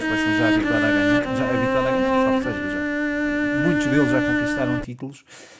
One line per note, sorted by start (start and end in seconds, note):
0.00 0.60 D#4
0.63 1.23 D4
1.23 2.42 C4
2.42 4.82 D4